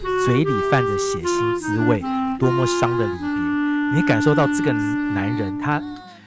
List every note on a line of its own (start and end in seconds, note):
0.02 0.42 F#4
0.42 1.21 G4
1.21 1.60 F4
1.60 1.77 D#4
1.77 1.97 D4
1.99 2.39 C4
2.39 3.18 F4
3.18 5.98 D4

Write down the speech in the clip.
嘴里泛着血腥滋味，多么伤的离别，你感受到这个男人他。